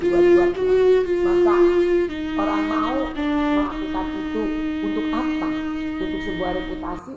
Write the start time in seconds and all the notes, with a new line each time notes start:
0.01 F4
0.55 F#4
1.04 F4
2.08 D#4
3.16 D4
3.71 D#4